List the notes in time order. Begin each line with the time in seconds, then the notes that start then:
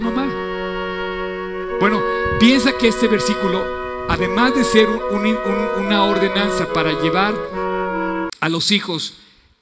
0.00 F#3 F#4 A#4 C#5
1.67 A#3 C#5
2.49 B3 B4 D#5
4.16 A#3 C#5
4.97 B3 B4 D#5
5.41 A#3
5.83 G#3 E4 E5
6.25 F#3 F#4 D#5
6.65 E3 G#4 C#5
7.50 F#3 F#4 A#4
7.89 E4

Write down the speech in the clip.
mamá? Bueno, piensa que este versículo, además de ser una ordenanza para llevar a los hijos